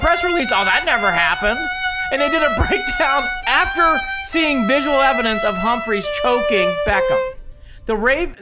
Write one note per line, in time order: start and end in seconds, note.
0.00 0.42 F5
0.42 0.85 F#5
0.87 1.30 F5
1.32 2.17 F#5
2.17 2.60 E5
2.60 3.42 F#5
3.42 4.28 G5
4.32 6.03 E5
6.03 6.89 D5
6.91 7.34 C5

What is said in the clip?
press release. Oh, that never happened. And they did a breakdown after seeing visual evidence of Humphreys choking Beckham. The Rave.